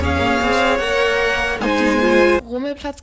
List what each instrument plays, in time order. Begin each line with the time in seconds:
0.00 cello C#4, viola G#4, violin C#5 F5
0.41 cello C4
0.78 cello A#3, viola A#4, violin F#5
1.58 cello G#3, viola D#4, violin C5 G#5
2.00 viola F4